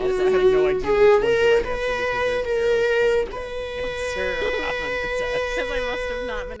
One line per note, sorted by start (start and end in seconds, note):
0.00 0.82 F#4
0.83 1.22 G#4
1.22 1.63 A#4
1.64 2.44 B4
2.44 3.27 A#4
3.31 6.56 B4